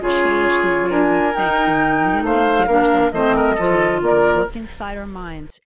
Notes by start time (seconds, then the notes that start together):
0.00 C#3 F4 G#4 C#5
0.89 D4 A#4 G#5
1.33 D#4 G5
2.22 A3 C5 F5
2.66 A#3 D4 A#4
3.12 A3 C4 C5 D#5
3.35 A#4
3.54 F3 F4 A4
4.01 A#3 A#4 D5